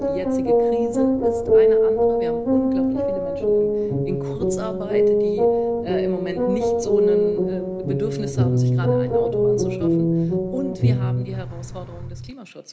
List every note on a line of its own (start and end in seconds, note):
0.00 0.24 C#4
0.24 0.45 C4
0.45 0.94 A#3
0.94 1.18 C4
1.21 1.46 A#3
1.47 1.96 A3
1.96 2.45 A#3
2.45 2.94 C4
2.95 3.40 C#4
3.40 3.89 G#3
3.90 4.39 C#3
4.40 4.89 F#3
4.89 5.37 G#3
5.37 5.86 A#3
5.88 6.36 F#3
6.36 6.60 B3
6.60 6.84 A#3
6.86 7.35 G#3
7.36 7.85 F#3
7.85 8.34 C#3
8.37 8.83 B2
8.83 9.08 B3
9.09 9.32 A#3
9.32 9.56 G#3
9.58 9.80 F#3
9.80 10.29 E3
10.29 10.78 F#3
10.81 11.30 B2